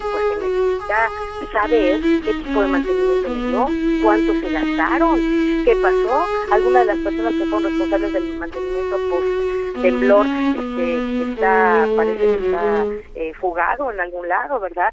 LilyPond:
\new Staff \with { instrumentName = "viola" } { \time 4/4 \tempo 4 = 148 gis'4 fis'4 gis'2 | dis'4 e'8 dis'8 cis'4 fis'4 | b4 e'2 dis'4 | e'2 fis'4 gis'4 |
fis'4 e'2.~ | e'4 fis'2. | b4 cis'4 b2 | a2 gis8 fis8 gis4 | }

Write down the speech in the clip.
Pues se necesita saber qué tipo de mantenimiento le dio, cuánto se gastaron, qué pasó. Alguna de las personas que fueron responsables del mantenimiento post temblor, este, está, parece que está eh, fugado en algún lado, ¿verdad?